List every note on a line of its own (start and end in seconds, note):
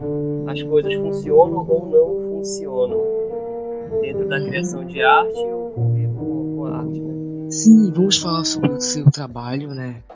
0.00 0.79 D3
0.81 1.23 G3
1.25 1.43 F#3
1.43 1.63 E3
1.67 2.05 F#3
2.05 2.87 G3
2.88 3.29 A3
3.29 3.90 A#3
3.90 4.10 A3
4.12 4.53 G3
4.53 4.94 F3
4.96 5.34 A3
5.34 5.75 A#3
5.75 6.16 A#2
6.17 8.21 D#3
8.21 8.62 D#4
8.62 9.03 B3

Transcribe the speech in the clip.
as coisas funcionam ou não funcionam dentro da uhum. criação de arte e o convívio com, com a arte, né? Sim, vamos falar sobre o seu trabalho, né?